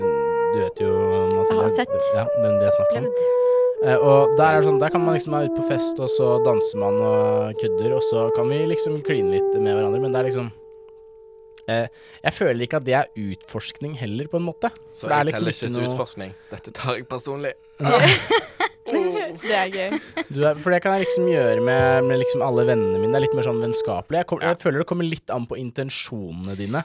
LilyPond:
\new Staff \with { instrumentName = "horn" } { \time 4/4 \tempo 4 = 80 ais'4 a'4. cis''8 d''4 | b'4 a'4 g'8 f'8 e'4 | a'4 b'4 a'2 | g'2 a'2~ |
a'1~ | a'1~ | a'1 | b'2 a'2 | }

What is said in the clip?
Du vet jo, Mathilde. har sett. Ja, hvem de jeg snakker om. Eh, og der er det sånn, der kan man liksom være ute på fest, og så danser man og kødder, og så kan vi liksom kline litt med hverandre, men det er liksom eh, Jeg føler ikke at det er utforskning heller, på en måte. Så For det er liksom ikke noe- utforskning. Dette tar jeg personlig. Det er gøy. Du er, for det kan jeg liksom gjøre med, med liksom alle vennene mine. Det er litt mer sånn vennskapelig. Jeg, kom, jeg føler det kommer litt an på intensjonene dine.